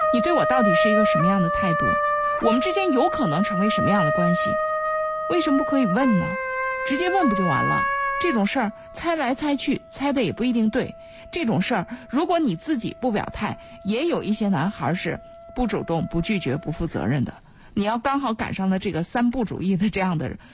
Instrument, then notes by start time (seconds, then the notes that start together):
trumpet
0.00 D#5
1.19 D5
2.42 D#5
5.99 C5
7.19 C#5
8.38 E5